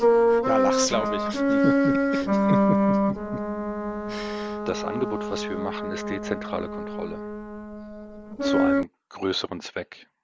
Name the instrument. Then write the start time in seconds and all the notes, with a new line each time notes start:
bassoon
0.00 A#3
0.42 C4
0.90 G#3
1.33 C#4
2.26 G3
3.13 G#3
8.38 C#4